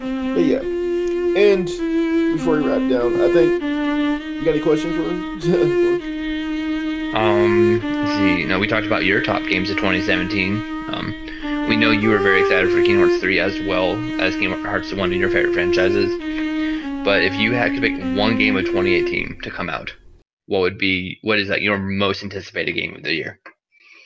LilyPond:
\new Staff \with { instrumentName = "viola" } { \time 4/4 \tempo 4 = 100 c'4 f'2 e'4 | c'4 f'4 d'4 dis'4~ | dis'4 f'4 dis'2 | f'4 d'4 dis'2~ |
dis'2. d'4 | g'4 f'4 dis'2~ | dis'4 f'2 dis'4 | cis'2 c'4 f'4 | }